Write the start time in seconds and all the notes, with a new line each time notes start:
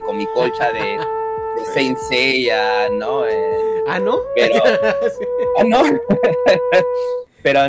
0.00 A4
2.43 B4
3.03 A4
3.93 B4
4.23 C#5
5.14 B4
5.76 A#4
6.03 B4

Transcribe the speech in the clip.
con mi colcha de, de Saint Seiya, ¿no? Eh, ah, ¿no? Pero, ah, no. Pero